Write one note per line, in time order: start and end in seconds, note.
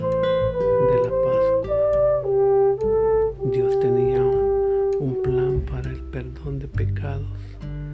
0.00 0.54 C5
0.54 1.09 B4
1.09 1.65 C5
1.67 2.23 D5
2.23 2.77 G4
2.77 3.33 A4
3.38 5.06 G4
5.06 5.62 F#4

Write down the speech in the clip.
de la Pascua. Dios tenía un plan para el perdón de pecados,